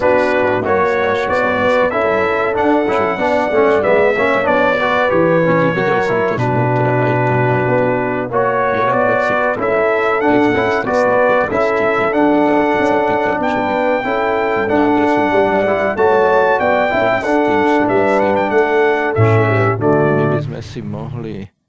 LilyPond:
<<
  \new Staff \with { instrumentName = "trumpet" } { \time 4/4 \tempo 4 = 94 b'4 cis''4 d''4 e''4 | fis''2 e''4 d''4 | cis''2 b'2~ | b'4 cis''4 d''4 e''4 |
fis''4 d''4 e''4 fis''4~ | fis''4 g''2 fis''4~ | fis''4 a''4 g''4 fis''4 | e''8 fis''16 g''16 fis''4 e''4 d''4 | }
  \new Staff \with { instrumentName = "horn" } { \time 4/4 fis'4 cis''4. b'8 a'4~ | a'4 d''4. cis''4 b'8~ | b'4 ais'4 fis'2~ | fis'4 cis''4. b'8 a'4~ |
a'4 b'4 a'2~ | a'4 b'4 a'2 | d''4 cis''4 d''8 e''8 a'4 | b'4 a'4. g'8 fis'4 | }
  \new Staff \with { instrumentName = "trombone" } { \time 4/4 d'4 fis'2 e'4 | d'8 e'8 d'8 cis'8 b8 cis'8 d'8 fis'8 | g'8 cis'8 fis'8 e'8 d'2~ | d'4 fis'2 e'4 |
d'8 e'8 fis'4 e'4 d'4~ | d'2 e'4 d'4~ | d'8 e'8 fis'4. e'8 d'4~ | d'2 cis'4 a4 | }
  \new Staff \with { instrumentName = "tuba" } { \time 4/4 b4 ais4 b4 cis'4 | d'8 cis'8 b8 a8 gis8 ais8 b4 | e4 fis4 b,2 | b4 ais4 b4 cis'4 |
d'8 cis'8 b4 cis'4 d'4 | cis'4 b4 cis'4 d'4 | g4 a4 b8 cis'8 d'4 | g4 a4 a,4 d4 | }
>>